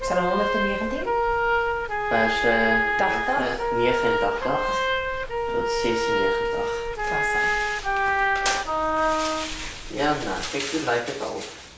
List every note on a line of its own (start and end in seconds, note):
0.00 1.05 C5
1.05 1.89 A#4
1.89 3.58 G#4
3.58 4.41 A#4
4.41 5.25 C5
5.29 6.96 A#4
6.96 7.81 G#4
7.83 8.65 G4
8.65 9.49 D#4